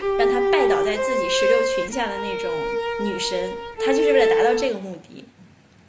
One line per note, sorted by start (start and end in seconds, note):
0.00 0.94 G4
0.94 1.87 C5
1.91 3.75 A#4
3.75 4.69 A4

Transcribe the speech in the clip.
让他拜倒在自己石榴裙下的那种女神，她就是为了达到这个目的。